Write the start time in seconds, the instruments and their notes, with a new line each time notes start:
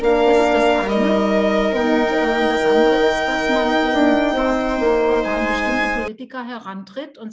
0.00 bassoon A#3, horn D4, viola A#4, violin F5
0.84 bassoon G3, horn D#4, violin D#5
1.72 bassoon D#4, violin G5
2.62 bassoon D#3
3.48 bassoon D#4
3.93 bassoon D4
4.35 bassoon C4, viola C5
4.80 bassoon A#3
5.24 bassoon G#3, violin G#5